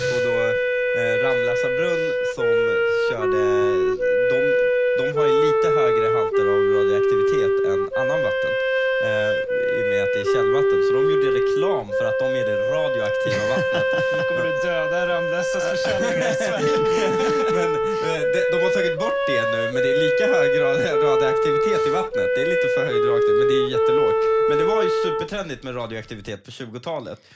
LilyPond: \new Staff \with { instrumentName = "clarinet" } { \time 4/4 \tempo 4 = 76 b'2. ais'4 | fis'4 b'4. a'4. | g'2 c''2 | b'4 g'2 c''4~ |
c''1~ | c''4 a'2 b'4 | cis''4 b'4. a'4. | b'4 gis'4 a'2 | }